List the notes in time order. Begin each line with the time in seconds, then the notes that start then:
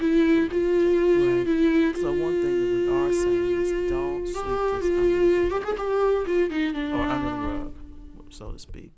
0.00 E4
0.51 F4
1.45 E4
1.94 F4
4.34 G4
4.81 F4
5.50 G4
5.64 G#4
5.77 G4
6.26 F4
6.50 D#4
6.73 D4